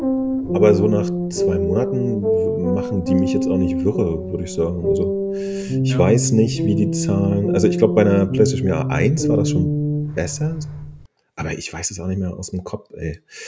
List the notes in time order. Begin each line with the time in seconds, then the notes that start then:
0.00 C4
0.48 F3
1.35 G3
2.22 A3
2.63 B3
3.05 C4
3.92 F#3
4.82 G3
5.68 C3
6.55 E3
7.43 F3
8.28 C3
9.19 D3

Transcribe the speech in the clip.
aber so nach zwei Monaten machen die mich jetzt auch nicht wirre, würde ich sagen. Also ich Ja. weiß nicht, wie die Zahlen. Also ich glaube, bei einer PlayStation VR 1 war das schon besser. Aber ich weiß es auch nicht mehr aus dem Kopf, ey.